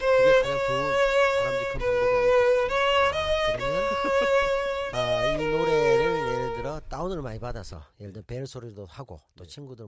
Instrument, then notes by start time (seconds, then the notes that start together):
violin
0.00 C5
0.43 C#5
1.80 B4
2.68 C#5
3.12 D#5
3.59 C#5
4.93 D#5
5.38 A#4